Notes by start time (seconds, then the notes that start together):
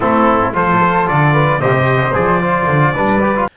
0.00 A3 C4 E4 A4
0.53 F3 F4 A4 C5
1.08 D3 D5
1.33 B4
1.60 C3 G4 C5 D#5
2.13 F3 G#4 D5
2.41 F4
2.66 D3
2.94 G3 D4 B4
3.21 G4
3.36 F4